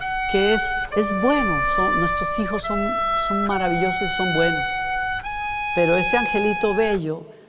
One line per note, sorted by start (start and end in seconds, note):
0.00 0.87 F#5
0.91 2.62 D5
2.62 3.49 E5
3.50 5.23 F#5
5.23 6.97 G#5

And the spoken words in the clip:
que es, es bueno, son, nuestros hijos son, son maravillosos, son buenos, pero ese angelito bello